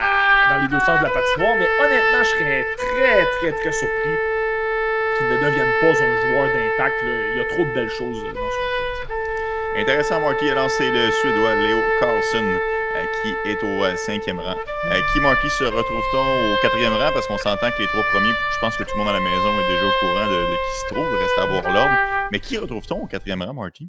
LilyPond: \new Staff \with { instrumentName = "oboe" } { \time 4/4 \tempo 4 = 86 g'4 fis'8 b'8 a'2 | b'4 a'2.~ | a'1 | b'4 a'2.~ |
a'1~ | a'4 d''4. c''4.~ | c''4 d''2 c''4~ | c''2 b'4 g'4 | }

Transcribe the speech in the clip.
dans les deux sens de la patinoire. Mais honnêtement, je serais très, très, très surpris qu'il ne devienne pas un joueur d'impact. Il y a trop de belles choses euh, dans son cas. Intéressant, Marty a lancé le Suédois Léo Carlson, euh, qui est au euh, cinquième rang. Euh, qui, Marty, se retrouve-t-on au quatrième rang? Parce qu'on s'entend que les trois premiers, je pense que tout le monde à la maison est déjà au courant de, qui se trouve. Reste à voir l'ordre. Mais qui retrouve-t-on au quatrième rang, Marty?